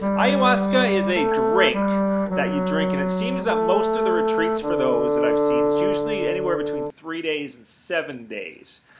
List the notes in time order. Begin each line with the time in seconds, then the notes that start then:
0.00 G3
1.14 A3
1.73 G3
2.29 F#3
3.45 A3
4.61 D3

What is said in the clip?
Ayahuasca is a drink that you drink, and it seems that most of the retreats for those that I've seen, it's usually anywhere between three days and seven days.